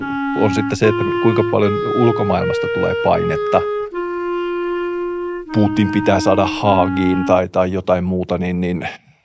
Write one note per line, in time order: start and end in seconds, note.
0.00 0.76 C#4
0.81 1.57 F4
1.57 2.35 G#4
2.37 3.10 A#4
3.10 3.88 G#4
3.91 5.45 F4
5.45 6.61 D#4
6.61 7.38 C#4